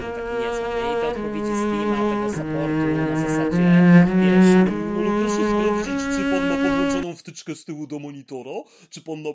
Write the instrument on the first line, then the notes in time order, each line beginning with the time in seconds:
cello
0.00 A#3
1.15 G#3
2.35 D#3
3.51 F3
4.07 F#3
4.68 G#3
5.85 C#4